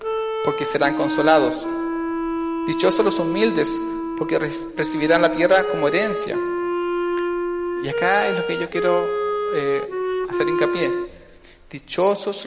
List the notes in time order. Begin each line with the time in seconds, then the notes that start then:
0.00 A4
0.78 D#4
1.59 E4
4.72 D#4
5.52 G#4
6.30 F4
7.88 A#4
8.72 G#4
9.87 F#4
10.28 F4